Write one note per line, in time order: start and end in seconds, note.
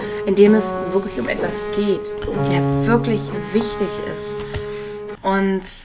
0.00 0.45 G#3
0.45 1.38 F#3
1.42 2.35 G#3
2.35 3.29 C#3
3.32 5.15 G#3